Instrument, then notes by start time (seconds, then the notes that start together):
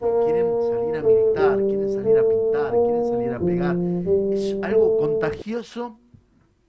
tuba
0.01 A#3
1.02 A3
1.36 G3
2.03 A3
2.70 A#3
3.40 F3
4.04 G3
4.69 A3